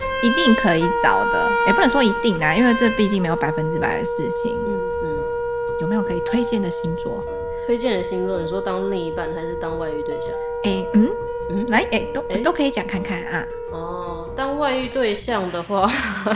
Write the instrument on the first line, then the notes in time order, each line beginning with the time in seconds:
oboe
0.00 C5
0.80 A#4
2.39 C5
3.17 A#4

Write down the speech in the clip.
一定可以找的，也、欸、不能说一定啊，因为这毕竟没有百分之百的事情。嗯嗯。有没有可以推荐的星座？推荐的星座，你说当另一半还是当外遇对象？哎、欸，嗯嗯，来，哎、欸，都、欸、都可以讲看看啊。哦，当外遇对象的话，